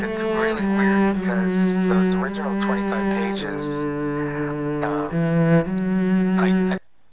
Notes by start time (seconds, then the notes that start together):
0.00 A3
0.58 G3
1.14 F#3
2.25 G3
3.40 D3
5.11 E3
5.65 F#3